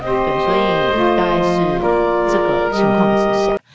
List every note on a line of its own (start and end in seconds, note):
0.00 0.45 C4
0.00 0.93 G4
0.00 1.82 C5
0.00 1.79 D#5
0.45 0.90 A#3
0.91 1.35 A3
0.91 2.71 F4
1.35 1.80 F3
1.81 2.25 A#3
1.81 3.57 A#4
1.81 2.70 D5
2.25 2.69 G#3
2.69 3.57 G3
2.69 3.57 G4
2.69 3.57 D#5